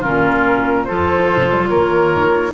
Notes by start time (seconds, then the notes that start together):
0.00 C#4 F4 A#4
0.07 A#2
0.84 F3 F4 A4 C5
1.68 A#3 A#4 C#5